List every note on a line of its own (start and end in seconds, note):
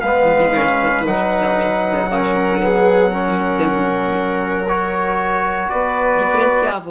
0.00 1.05 G#3
0.00 0.53 B3
0.00 2.07 B4
0.00 1.04 F5
0.53 1.05 C#4
1.05 5.71 F#3
1.05 2.10 D#4
1.05 4.67 F#5
2.10 2.59 C#4
2.10 2.62 A#4
2.59 3.11 B3
2.59 3.11 G#4
3.11 4.66 C#4
3.11 5.69 A#4
4.67 6.73 F#4
4.67 5.69 C#5
5.69 6.73 B3
5.69 6.73 B4
5.69 6.73 D5